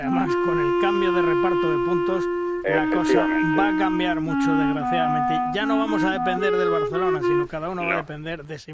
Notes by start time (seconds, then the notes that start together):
0.00 C4
0.25 F4
2.68 D#4
4.25 C#4
4.77 B3
5.59 C#4
5.84 D#4
6.11 B3
6.38 G#4
6.90 F#4
7.19 F4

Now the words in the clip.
además con el cambio de reparto de puntos, la cosa va a cambiar mucho, desgraciadamente. Ya no vamos a depender del Barcelona, sino cada uno va a depender de sí